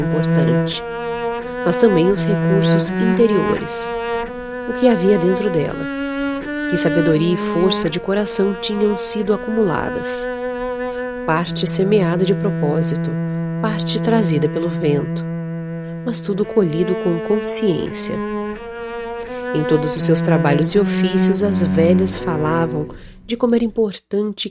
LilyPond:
\new Staff \with { instrumentName = "cello" } { \time 4/4 \tempo 4 = 84 e4 ais4 b4 e4 | fis8 gis8 ais4 b2 | cis'4 d'4 gis4 ais4~ | ais4 b2. |
e1~ | e2. a4~ | a4 gis4 ais4 b4 | e4 fis4 fis,4 b,4 | }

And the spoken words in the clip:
importante, mas também os recursos interiores, o que havia dentro dela que sabedoria e força de coração tinham sido acumuladas. Parte semeada de propósito, parte trazida pelo vento, mas tudo colhido com consciência. Em todos os seus trabalhos e ofícios, as velhas falavam de como era importante